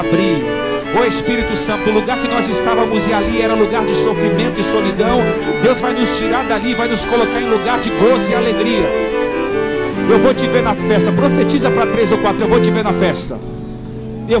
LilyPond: <<
  \new Staff \with { instrumentName = "violin" } { \time 4/4 \tempo 4 = 145 cis''4 d''4 e''4 fis''4 | g''4 fis''8 e''8 d''4 e''8 d''8 | cis''4 b'2 cis''4 | d''8 e''8 fis''4 e''2 |
fis''4 g''4 e''2 | d''4 c''4 b'4 a'4 | g'4 c''4 a'4 g'4 | c''2 a'4 f'4 | }
  \new Staff \with { instrumentName = "violin" } { \time 4/4 a'4. gis'8 a'2 | b'4 cis''4 b'2 | a'2 gis'8 fis'8 e'4 | fis'8 g'8 a'2.~ |
a'4 g'2 c''4~ | c''8 b'4 a'4 g'4 fis'8 | d'4 g'4 f'8 e'8 d'4 | g'4 e'4 f'4 c'4 | }
  \new Staff \with { instrumentName = "viola" } { \time 4/4 e'4 d'4 cis'4 d'4~ | d'4 cis'4 fis'4 e'4~ | e'4 fis'4 e'8 d'8 cis'8 b8 | a4. b8 cis'8 d'8 e'8 cis'8 |
d'2 c'8 d'8 e'4 | a8 e'4 fis'16 e'16 d'8 e'8 a8 d'16 c'16 | b4 c'2 ais8 a8 | g4 c'2 a4 | }
  \new Staff \with { instrumentName = "cello" } { \time 4/4 a4 b4 a4 d'8 cis'8 | b4 ais4 b8 a8 gis4 | a4 d4 e4 a8 g8 | fis8 e8 d4 a8 b8 cis'8 a8 |
d'4 b4 c'8 b8 a8 g8 | fis8 g8 a4 b8 c'8 d'4 | g4 e4 f2 | e8 d8 c4 f4 f,4 | }
>>